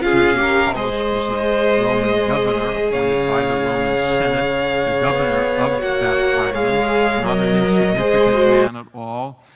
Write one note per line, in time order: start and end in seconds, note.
0.00 0.74 C#4
0.00 0.35 F4
0.00 0.40 G#4
0.00 0.74 F5
0.35 0.72 G4
0.35 0.75 A#4
0.74 2.90 G#3
0.74 5.78 G#4
0.74 2.90 C5
0.74 2.91 D#5
2.90 5.07 C#3
2.90 7.96 C#5
2.90 5.80 F5
5.10 5.82 B3
5.78 6.54 A#3
5.78 6.50 F#4
5.78 6.53 F#5
6.53 7.22 G#3
6.53 7.23 G#4
6.53 7.25 F5
7.22 7.94 F#3
7.22 7.96 A#4
7.22 8.68 D#5
7.97 8.68 G#3
7.97 8.33 G#4
7.97 8.68 C5
8.33 8.68 F#4